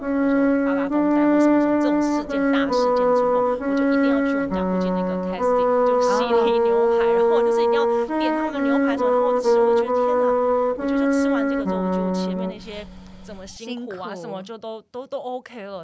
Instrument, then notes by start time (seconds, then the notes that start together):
bassoon
0.00 C#4
0.89 D4
2.28 C#4
2.67 B3
3.58 C#4
4.49 F#3
5.37 B3
6.28 A#3
8.07 D#4
8.52 C#4
8.96 B3
9.42 A#3
9.85 B3
10.77 C#4
11.64 F#3